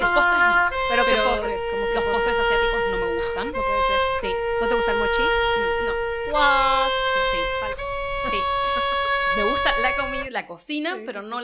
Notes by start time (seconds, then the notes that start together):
0.00 F4
0.70 C5
1.41 A#4
3.53 C5
4.22 A#4
6.33 C5
7.77 C#5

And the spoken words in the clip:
Los postres no. Pero, ¿qué Pero postres? Como que Los postres asiáticos no me gustan. No puede ser. Sí. ¿No te gusta el mochi? No. What? No. Sí. Falsa. Sí. Me gusta la comida, la cocina, Sí, pero sí, no sí.